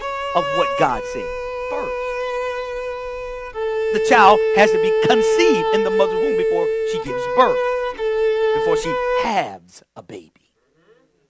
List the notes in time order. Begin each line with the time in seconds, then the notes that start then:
0.00 C#5
0.89 B4
3.53 A4
7.06 B4
7.97 A4
8.83 B4